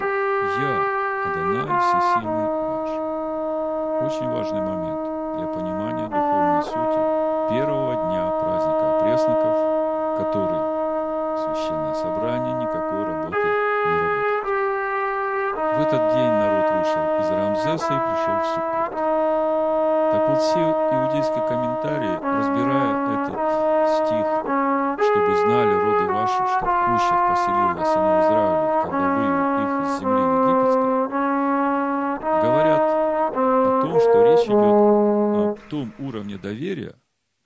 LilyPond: \new Staff \with { instrumentName = "trombone" } { \time 4/4 \tempo 4 = 54 g'4. f'8 dis'2~ | dis'4. d'8 dis'2~ | dis'1 | gis'4 g'4 dis'2 |
e'4 dis'2. | cis'4 dis'4 cis'8 gis'4 fis'8 | f'4 dis'4 cis'4 c'4 | cis'4 dis'4 c'8 ais8 gis4 | }